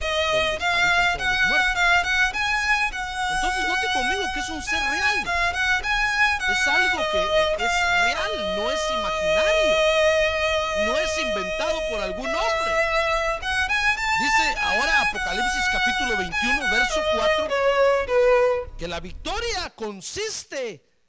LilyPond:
\new Staff \with { instrumentName = "violin" } { \time 4/4 \tempo 4 = 103 dis''4 f''4 fis''4 f''8 fis''8 | gis''4 fis''2. | gis''4 f''8 fis''8 gis''4 fis''4 | dis''4 f''4 dis''2~ |
dis''1~ | dis''4 e''2 fis''8 gis''8 | a''4 gis''4 fis''2 | gis''8 fis''8 dis''4 cis''4 b'4 | }